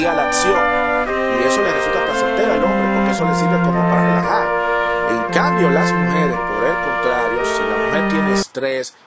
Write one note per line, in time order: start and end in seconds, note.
0.00 1.07 B3
0.00 1.05 D4
0.00 1.07 D5
0.00 0.53 G5
0.54 1.05 F5
1.05 1.59 C4
1.05 2.11 G4
1.05 3.17 C5
1.05 2.11 D#5
1.59 2.08 A#3
2.08 2.61 A3
2.08 3.17 C4
2.08 3.70 F5
2.63 3.16 G3
3.17 4.23 F3
3.17 7.38 F4
3.17 3.70 A#4
3.71 4.23 A4
3.71 4.23 D#5
4.23 5.28 A#3
4.23 5.28 A#4
4.23 5.27 D5
5.27 6.33 F3
5.27 6.34 A4
5.27 6.32 C5
6.32 7.41 A#3
6.32 8.43 A#4
6.32 7.37 D5
7.37 7.92 A3
7.37 8.43 G4
7.37 8.42 D#5
7.92 8.43 G3